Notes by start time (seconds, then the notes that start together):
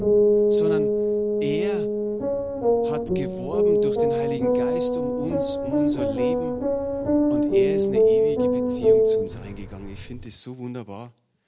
0.00 G#3
2.20 C#4
2.61 A#3
3.08 F#3
3.51 G#3
3.95 A#3
4.41 B3
5.30 C#4
5.70 D4
5.97 C#4
6.16 B3
6.61 C#4
7.05 D4
7.50 G3
7.93 A3
8.36 B3
8.82 A3